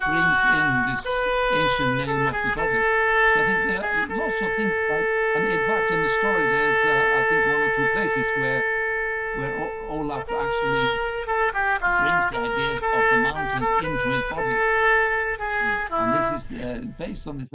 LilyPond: \new Staff \with { instrumentName = "oboe" } { \time 4/4 \tempo 4 = 117 fis'2 b'2 | a'8 gis'8 a'2~ a'8 gis'8 | a'1~ | a'1~ |
a'1 | ais'2 a'8 g'8 f'4 | ais'4 a'4 g'8 a'8 b'4 | a'2 gis'4 e'4 | }